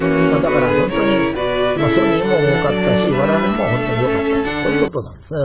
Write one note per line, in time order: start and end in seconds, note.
0.00 0.44 E3
0.00 0.45 A#3
0.00 0.44 C#4
0.00 0.43 F#4
0.44 0.87 D3
0.44 0.89 B3
0.44 0.66 F#4
0.44 0.89 B4
0.66 0.88 G#4
0.87 1.32 C#3
0.87 1.35 E4
0.87 1.34 A#4
0.87 1.33 C#5
1.34 1.75 B2
1.34 1.75 F#4
1.34 1.78 B4
1.34 1.77 D5
1.75 2.20 C#3
1.75 2.20 E4
1.75 3.10 A4
1.75 2.21 E5
2.21 2.43 D3
2.21 4.00 D4
2.21 2.68 F#5
2.44 2.66 E3
2.67 3.10 F#3
2.67 3.12 D5
3.10 3.54 G3
3.10 3.55 B4
3.10 4.44 E5
3.56 4.44 A3
3.56 4.88 A4
4.03 4.44 C#4
4.44 4.88 D3
4.44 4.64 D4
4.44 4.88 F#5
4.64 4.87 C#4